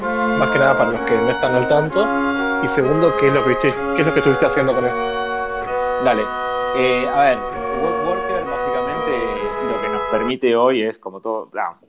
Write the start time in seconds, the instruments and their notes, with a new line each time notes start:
0.00 double bass A3, trombone F4, saxophone C5, oboe F5
0.47 trombone D#4
0.94 double bass A#3, trombone C#4, saxophone A#4, oboe F#5
1.40 double bass C4, trombone D#4
1.88 double bass C#4, trombone F4, saxophone G#4, oboe F5
2.35 trombone F#4, saxophone A#4
2.80 double bass G#3, trombone G#4, saxophone C5, oboe D#5
3.75 double bass C#4, saxophone C#5, oboe F5
4.21 double bass B3
4.69 double bass A#3, trombone F#4, oboe F#5
5.65 double bass B3, saxophone B4, oboe D#5
7.52 double bass A#3, saxophone C#5, oboe C#5
8.44 double bass B3, saxophone B4, oboe D#5
8.94 double bass A#3
9.38 double bass G#3, trombone G#4, oboe E5